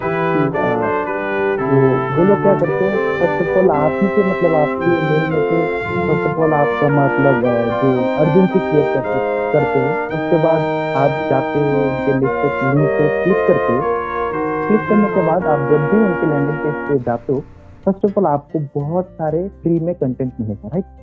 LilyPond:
<<
  \new Staff \with { instrumentName = "trumpet" } { \time 4/4 \tempo 4 = 113 b'4 d''8 c''8 b'4 a'4~ | a'4 d''2 e''4~ | e''4 g''4 f''2 | d''4 ais'4 g''2~ |
g''4 f''2 g''4~ | g''2. f''4 | dis''2 cis''4 c''4~ | c''4 ais'2. | }
  \new Staff \with { instrumentName = "horn" } { \time 4/4 g'4 a'4 g'2 | fis'4 g'2.~ | g'2 f'4 a'4 | ais'4 f'4 d''4 c''4 |
g'4 c''4 ais'2~ | ais'2 c''4 cis''4~ | cis''4 c''4 ais'2 | a'4 f'2. | }
  \new Staff \with { instrumentName = "trombone" } { \time 4/4 e'4 d'2 e'4 | d'8 a8 b8 c'8 d'8 b8 c'4~ | c'2. f'4~ | f'4 d'4 g'8 f'8 dis'8 d'8 |
dis'2 d'4 dis'4~ | dis'2. f'4 | ais4 f'2 fis'4 | f'8 dis'8 cis'2. | }
  \new Staff \with { instrumentName = "tuba" } { \time 4/4 e4 fis4 g4 c4 | d4 g8 a8 b8 g8 c'4~ | c'4 e4 a4 f4 | ais2 b4 c'4~ |
c'8 ais8 gis4 ais4 dis4~ | dis4 dis'4 c'4 ais4 | g4 a4 ais4 dis4 | f4 ais2. | }
>>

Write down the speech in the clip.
कि जो वो लोग क्या करते हैं फ़र्स्ट ऑफ़ ऑल आप ही से मतलब आपके मेल में से फ़र्स्ट ऑफ़ ऑल आपका मतलब जो अर्जेंसी क्रिएट कर करते हैं। उसके बाद आप जाते हो उनके लिंक पे लिंक पे क्लिक करते हो। क्लिक करने के बाद आप जब भी उनके लैंडिंग पेज पे जाते हो फ़र्स्ट ऑफ़ ऑल आपको बहुत सारे फ्री में कंटेंट मिलेगा राइट